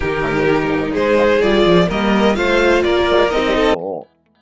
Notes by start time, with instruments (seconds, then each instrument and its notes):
0.00 cello D#3, viola D#4, violin G4 A#4
0.92 cello G#3, violin G#4 C5
1.41 cello G3, viola F4, violin D5
1.65 cello F3
1.87 cello G3, viola A#3, violin A#4 D#5
2.35 cello A3, viola F4, violin C5 F5
2.83 cello A#3, violin A#4 D5
3.30 cello C4, viola D#4, violin D#5
3.55 violin A4